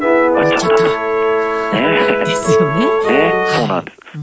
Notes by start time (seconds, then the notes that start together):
0.00 B3 E4 G#4 E5
0.34 D5
0.62 A3 E4 A4 C#5
1.81 G#3 B4
2.43 A3 A4 C#5
3.02 G#3 F#4 D#5
3.30 F#3